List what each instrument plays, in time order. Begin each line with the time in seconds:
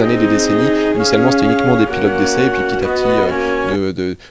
0.00 double bass C4, cello D#4, viola G#4, clarinet D#5
0.93 double bass C#4, cello C#4, clarinet F5
1.88 double bass A#3, viola F#4, clarinet F#5
2.82 cello B3, double bass B3, clarinet D#5
3.29 double bass A#3, cello C#4, clarinet G#5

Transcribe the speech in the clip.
années, des décennies. Initialement, c'était uniquement des pilotes d'essai, puis petit à petit, de,